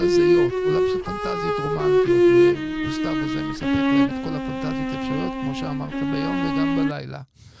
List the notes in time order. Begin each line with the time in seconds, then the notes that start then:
0.00 F4
0.49 F#4
1.05 G#4
1.79 F#4
2.05 F4
2.54 D#4
3.61 C#4
4.08 C4
5.91 C#4